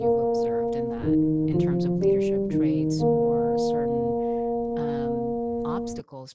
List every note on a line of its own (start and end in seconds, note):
0.00 1.00 A#3
1.02 1.52 D#3
1.53 2.00 F3
2.00 2.50 G3
2.50 2.99 D#3
2.99 5.99 A#3